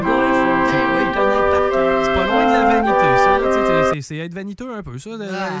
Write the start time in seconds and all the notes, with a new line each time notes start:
0.00 C3 E4 G4 C5
1.14 B3 G4 D5
1.69 C4 C5 E5
2.26 A3 C4 F5
2.82 B3 G4 D5 G5
3.41 C4 C5 D#5